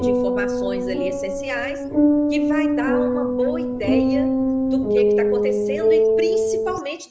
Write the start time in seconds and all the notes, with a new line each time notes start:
0.00 B3
0.94 C#4
1.93 D4
2.86 B3
3.86 C4
4.83 G#3
5.79 A3